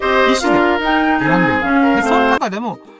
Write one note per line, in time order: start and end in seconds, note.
0.00 0.42 C4
0.00 0.40 G4
0.00 0.41 C5
0.00 0.39 D#5
0.39 0.79 D4
0.39 0.80 F4
0.39 1.19 A#4
0.39 0.79 F5
0.79 1.19 D#4
0.79 1.61 D#4
0.79 1.20 G5
1.19 1.63 C4
1.19 1.79 G#4
1.19 1.60 G#5
1.61 1.99 C#4
1.61 2.38 F5
1.82 2.02 A#4
1.99 2.38 A3
1.99 2.38 C4
1.99 2.38 C5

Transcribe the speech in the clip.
意思で選んでるもの。で、その中でも、